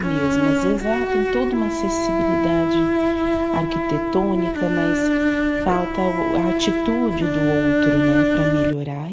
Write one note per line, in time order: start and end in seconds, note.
0.02 0.78 C#4
0.80 1.52 F#4
1.52 4.54 E4
4.54 5.68 D4
5.72 7.21 E4
7.21 8.73 D4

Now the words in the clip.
mesmo, às vezes ah, tem toda uma acessibilidade arquitetônica, mas falta a atitude do outro, né, para melhorar.